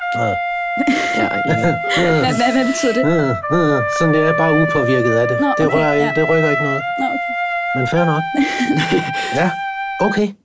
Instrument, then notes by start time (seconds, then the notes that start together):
trumpet
0.00 F5
2.28 E5
3.42 D5
5.68 E5
6.80 F5
7.95 G5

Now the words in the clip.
ja. Ja. Hvad, hvad, hvad betyder det? Øh, øh, Sådan det er bare upåvirket af det. Nå, det, okay, rører, ja. ikke, det rykker ikke noget. Nå, okay. Men fair nok. ja, okay.